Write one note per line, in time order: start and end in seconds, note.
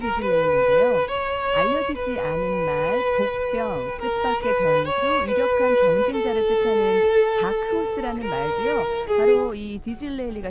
0.00 0.21 A#4
0.21 1.08 B4
1.08 1.94 C#5
1.94 3.98 B4
3.98 4.41 A#4
4.42 4.85 B4
4.85 5.27 C#5
5.27 6.12 B4
6.12 8.17 A4
8.21 9.06 A#4
9.06 9.50 G#4